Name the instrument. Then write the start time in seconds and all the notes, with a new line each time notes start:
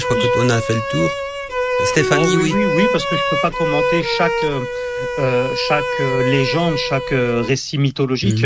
violin
0.00 B4
0.49 C#5
1.49 B4
1.97 F#4
2.49 B4
2.98 C#5
3.52 B4
4.01 A#4
4.50 B4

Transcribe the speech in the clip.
Je crois qu'on a fait le tour. Stéphanie, Oh, oui. oui, oui, parce que je peux pas commenter chaque euh, euh, chaque euh, légende, chaque euh, récit mythologique.